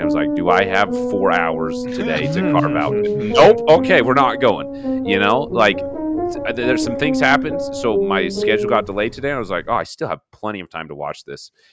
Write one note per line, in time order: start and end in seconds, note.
0.00 0.44 D4
0.45 0.87 A#3
0.87 2.19 B3
2.19 2.41 C#4
2.41 2.85 D4
2.85 3.29 G#3
3.29 3.74 A#3
3.74 4.17 C4
4.17 4.83 C#4
4.83 5.05 C4
5.05 5.49 A#3
5.50 5.71 F#3
5.71 5.93 C#4
5.93 6.15 D#4
6.17 6.34 F4
6.34 6.56 C#4
6.61 6.83 D#4
6.83 7.02 C#4
7.02 7.46 C4
7.48 7.90 C#4
7.90 8.34 G3
8.35 8.79 G#3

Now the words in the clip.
I was like, do I have four hours today to carve out? nope. Okay, we're not going. You know, like uh, there's some things happened, so my schedule got delayed today. I was like, oh, I still have plenty of time to watch this,